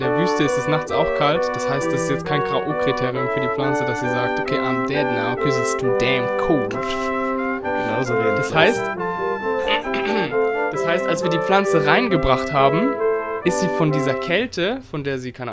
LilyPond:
<<
  \new Staff \with { instrumentName = "trumpet" } { \time 4/4 \tempo 4 = 134 d''2 e''4 d''4~ | d''4 cis''4 d''4 e''4 | fis''4 g''4 e''4 g''4 | e''4 d''2 e''4~ |
e''8 f''8 g''4 f''4 g''4 | a''2 g''4 f''4 | e''4 d''2 e''4~ | e''4 c''4 d''4 e''4 | }
  \new Staff \with { instrumentName = "horn" } { \time 4/4 a'4 b'4 cis''4 b'4~ | b'4 ais'4 b'4 a'4~ | a'4 g'2.~ | g'1~ |
g'2 c''4 ais'4 | a'8 ais'8 c''4 g'4 a'8 b'8 | c''2 b'4 c''4 | b'4 a'4 g'2 | }
  \new Staff \with { instrumentName = "trombone" } { \time 4/4 fis'2 g'4 fis'4 | g'4 fis'2 e'4 | d'2 c'4 d'4 | c'4 b2 c'4~ |
c'4 d'4 c'4 d'8 e'8 | f'4 c'8 d'8 e'8 d'8 c'8 d'8 | e'8 c'8 a'4 g'2 | e'2 d'4 c'4 | }
  \new Staff \with { instrumentName = "tuba" } { \time 4/4 d'4 b4 ais4 b4 | e4 fis4 b4 cis'4 | d'4 b4 c'4 b4 | a4 g2 c'4~ |
c'4 b4 a4 g4 | f8 g8 a8 ais8 c'8 ais8 a4 | g4 fis4 g4 c'4 | gis4 a4 b4 c'4 | }
>>